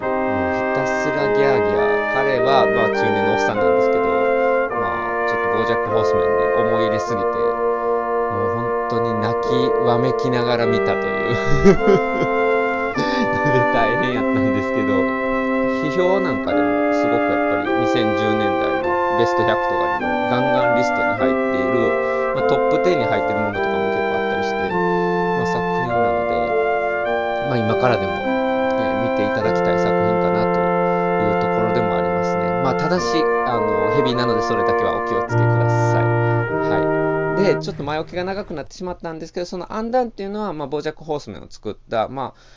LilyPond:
<<
  \new Staff \with { instrumentName = "trumpet" } { \time 4/4 \tempo 4 = 51 c''4. d''8 dis''8 g''8 f''4 | d''4 dis''4 d''2~ | d''4 e''4 f''4 d''4 | e''2 f''4 g''4 |
a''4 g''8 f''8 e''4 f''4 | g''4 a''4 f''4 g''4~ | g''4 f''2. | d''8 c''8 d''4 ais'2 | }
  \new Staff \with { instrumentName = "horn" } { \time 4/4 g'4 gis'4 ais'4 c''4 | ais'4 c''4 ais'2~ | ais'2 a'4 g'4~ | g'2 d''4 c''4~ |
c''4 d''4 c''2 | ais'4 a'4 d''2 | c''1 | ais'8 a'8 ais'4 f'4 g'4 | }
  \new Staff \with { instrumentName = "trombone" } { \time 4/4 dis'2~ dis'8 d'8 c'4 | f'1~ | f'4 g'4 c'4 d'4 | c'2 gis'4 g'4 |
f'4 d'4 g'4 c'8 d'8 | e'4 f'2. | e'4 a'2. | f'8 dis'8 f'4 d'4 dis'4 | }
  \new Staff \with { instrumentName = "tuba" } { \time 4/4 c'4 gis4 g4 a4 | ais4 a4 ais2 | a4 g4 a4 b4 | c'2 d'4 e'4 |
f'4 b4 c'8 ais8 a4 | g4 f4 ais8 a8 ais8 g8 | c'4 f2. | ais2 ais,4 dis4 | }
>>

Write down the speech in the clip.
もうひたすらギャーギャー、彼はまあ中年のおっさんなんですけど、まあちょっとボージャック・ホースメンに思い入れすぎて、もう本当に泣きわめきながら見たというので大変やったんですけど、批評なんかでもすごくやっぱり2010年代のベスト100とかにもガンガンリストに入っている、まあ、トップ10に入っているものとかも結構あったりして、まあ、作品なので、まあ、今からでも、えー、見ていただきたい作品かなというところでもありますね。まあ、ただし、あの、ヘビーなのでそれだけはお気をつけください。はい。で、ちょっと前置きが長くなってしまったんですけど、そのアンダンっていうのは、まあ、ボージャック・ホースメンを作った、まあ、